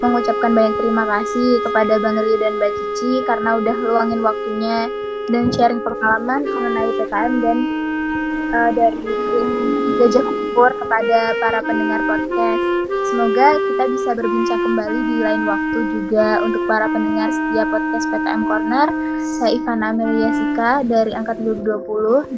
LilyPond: \new Staff \with { instrumentName = "clarinet" } { \time 4/4 \tempo 4 = 93 gis'1~ | gis'1~ | gis'2 g'4 dis'4~ | dis'2 gis'2~ |
gis'4 ais'4 dis'4 f'4 | g'2 f'4 dis'4~ | dis'4 f'4 dis'2~ | dis'2. d'4 | }